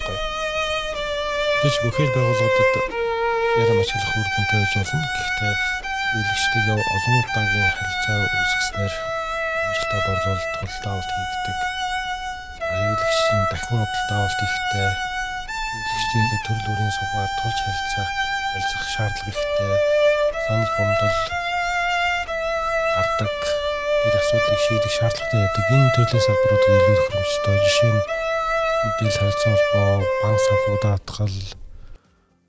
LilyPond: \new Staff \with { instrumentName = "violin" } { \time 4/4 \tempo 4 = 62 dis''4 d''4 c''4 ais'4 | g''4 fis''4 g''4 a''8 g''8 | fis''4 e''2 fis''4~ | fis''4 e''4 fis''2 |
a''4 g''2. | d''4 e''4 f''4 e''4 | d''2 e''4 c''4 | d''4 e''4 d''4 c''4 | }